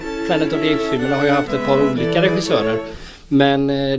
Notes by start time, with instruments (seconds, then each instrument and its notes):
0.00 cello C#4, viola E4, violin A4 A5
0.52 violin E5
0.97 cello D4, viola D4, violin F#5
1.45 cello G#3, viola B3, violin B4 E5
1.95 cello E3, viola E4, violin A4 D5
2.20 violin G#4
2.44 cello A3, violin A4 C#5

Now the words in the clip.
Planet of the Apes-filmerna har ju haft ett par olika regissörer. Men eh,